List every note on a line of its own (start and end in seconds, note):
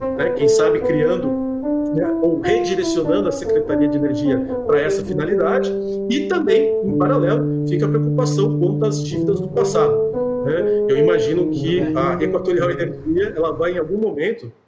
0.01 0.18 C4
0.18 0.39 B3
0.39 0.79 A3
0.81 1.22 B3
1.22 1.62 C4
1.62 2.02 D4
2.02 2.42 E4
2.44 2.82 F4
2.82 3.02 E4
3.04 3.23 D4
3.23 3.44 C#4
3.45 3.65 A3
3.69 4.25 D4
4.25 4.45 C4
4.48 4.65 B3
4.65 4.84 A3
4.84 5.05 G3
5.07 5.26 F#3
5.26 6.46 G3
6.46 6.87 A3
6.88 9.11 D3
9.12 9.32 E3
9.32 9.53 F#3
9.54 9.71 G3
9.71 10.12 A3
10.13 10.54 B3
10.57 10.94 G#3
10.94 11.34 A3
11.36 11.54 D#3
11.54 11.74 C#3
11.77 11.97 D#3
11.98 12.18 F3
12.18 12.58 F#3
12.58 12.98 C#3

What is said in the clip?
né, quem sabe criando né, ou redirecionando a Secretaria de Energia para essa finalidade. E também, em paralelo, fica a preocupação quanto às dívidas do passado. Né? Eu imagino que a Equatorial Energia ela vai, em algum momento,